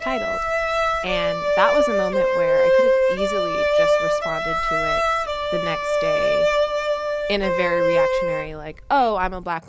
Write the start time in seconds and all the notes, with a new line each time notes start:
0.00 E5
1.07 D5
2.12 C5
3.17 D5
4.21 E5
5.26 D5
7.42 C5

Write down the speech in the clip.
titled. And that was a moment where I could have easily just responded to it the next day in a very reactionary, like, oh, I'm a black